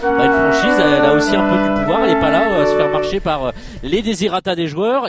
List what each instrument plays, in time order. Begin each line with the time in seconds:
0.00 bassoon A#3, clarinet C#4, oboe F#4, flute F#5
0.32 flute E5
0.61 bassoon B3, clarinet D4, flute D5
0.95 bassoon A3
1.25 bassoon G3, oboe B4, flute E5
1.86 bassoon A3, clarinet C#4, oboe A4
2.49 bassoon D3, clarinet F#4, flute D5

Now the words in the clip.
bah, une franchise, elle a aussi un peu du pouvoir, elle est pas là à se faire marcher par les désirata des joueurs.